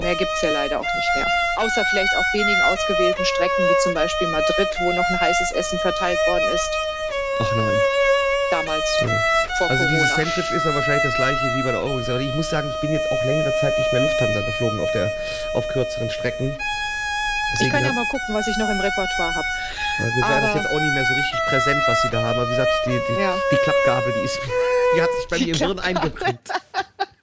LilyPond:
\new Staff \with { instrumentName = "violin" } { \time 4/4 \tempo 4 = 76 dis''4 f''4 fis''4 f''8 dis''8 | cis''4 dis''4 f''4 dis''4~ | dis''4 cis''2 dis''8 e''8 | fis''4 e''2 dis''4~ |
dis''1~ | dis''4 gis''2 fis''4~ | fis''4 gis''4 fis''4 e''4 | dis''4 cis''2 b'4 | }